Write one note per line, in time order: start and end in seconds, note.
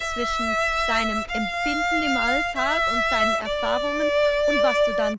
0.00 1.27 E5
1.28 2.55 F5
2.55 3.41 E5
3.45 5.14 D5